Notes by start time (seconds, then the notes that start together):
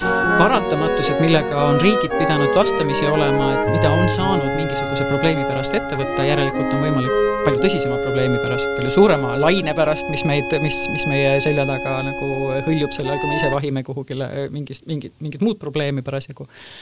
0.00 F#3 A#3 C#4 F#4
0.22 F3 G#3
0.48 F#3 A#3 F#4 C#5
0.77 G#3 B3
1.02 A#3 C#4
1.29 F#3 A#3
1.56 B3 D#5
2.08 A#3 C#4 G4 C#5
2.32 G#3 B3 G#4
2.59 G3 A#3 A#4 D#5
2.87 D#4 C#5
3.11 G#3 G#4 B4
3.39 A#4
3.65 G#2 C5
4.17 C#3 C#4 F5
5.98 C#4 F4 D#5
6.27 C#5
6.51 C4 D#4 D#5
7.03 G#3 G#4 C5
7.56 C#4 C#5 F5
9.62 F4 G#5
13.02 F#4 A5
13.29 E4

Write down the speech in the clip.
paratamatused, millega on riigid pidanud vastamisi olema, et mida on saanud mingisuguse probleemi pärast ette võtta, järelikult on võimalik palju tõsisema probleemi pärast, palju suurema laine pärast, mis meid, mis, mis meie selja taga nagu hõljub sel ajal, kui me ise vahime kuhugile mingit, mingit, mingit muud probleemi parasjagu.